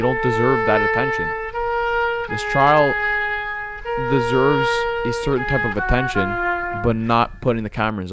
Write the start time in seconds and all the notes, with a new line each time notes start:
0.00 A4
1.53 A#4
2.28 G#4
3.84 A#4
5.36 G#4
5.76 F#4
6.13 F4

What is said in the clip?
don't deserve that attention. This trial deserves a certain type of attention, but not putting the cameras